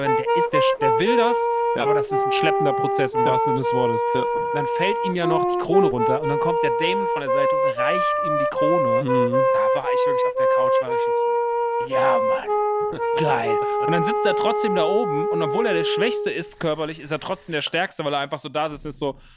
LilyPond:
\new Staff \with { instrumentName = "saxophone" } { \time 4/4 \tempo 4 = 116 a'8 ais'8 c''8 a'8 ais'4. gis'8 | g'2 a'4 ais'4~ | ais'2 f'4 g'8 a'8 | ais'2 c''4 d''4~ |
d''8 c''4 b'8 c''4 b'4 | c''4 ais'2 c''4 | gis'4 ais'4 gis'2~ | gis'1 | }